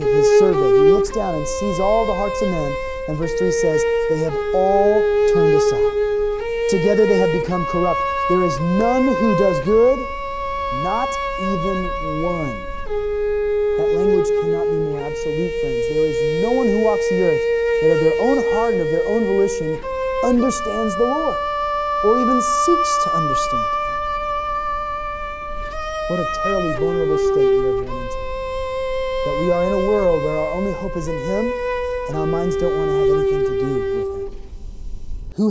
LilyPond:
\new Staff \with { instrumentName = "viola" } { \time 4/4 \tempo 4 = 56 gis'8 g'8 c''2 ais'4 | gis'2 ais'4 cis''4 | c''4 cis''2. | gis'2 ais'2~ |
ais'2~ ais'8 c''8 d''4~ | d''1 | dis''4 g'4 c''2~ | c''4 b'4 g'2 | }